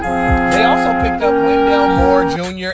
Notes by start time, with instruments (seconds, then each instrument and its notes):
0.00 bassoon F3, clarinet C4, oboe G#4, flute F5
1.19 bassoon A#3, clarinet C#4, oboe A#4, flute G5